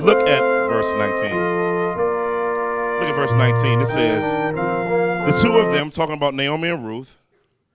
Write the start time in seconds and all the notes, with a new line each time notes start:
0.00 A3 C4 C5 F5
0.68 D#5
1.30 F3 F4 A4
1.95 A#3 A#4 D5
3.29 A#2
3.88 D#3 D#4 G5
4.20 D4
4.53 F3 C4 F5
4.87 A#3
5.18 C4 A4
5.53 D#5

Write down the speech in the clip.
Look at verse 19. Look at verse 19. It says, The two of them, talking about Naomi and Ruth,